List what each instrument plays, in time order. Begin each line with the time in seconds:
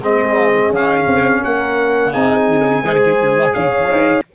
0.00 tuba G#3, trombone C4, horn G#4, trumpet D#5
0.69 tuba C#4, trombone C#4, trumpet F5
1.06 tuba C4
1.41 tuba A#3, horn A#4, trumpet F#5
2.11 tuba C4, trombone D#4, horn G#4, trumpet G#5
2.82 tuba G#3, trombone G#4, horn C5
3.53 tuba C#4, horn C#5, trumpet F5
3.91 tuba D#4